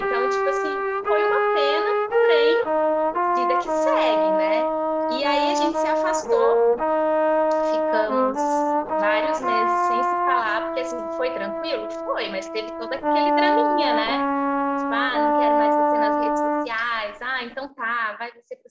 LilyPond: \new Staff \with { instrumentName = "trombone" } { \time 4/4 \tempo 4 = 115 g'2 gis'2 | ais'4 dis'4 f'4 dis'4~ | dis'2 d'4 dis'4 | ais4 dis'2~ dis'8 c'8 |
d'4 dis'4 f'2 | e'1~ | e'4 d'2 cis'4~ | cis'4 d'2. | }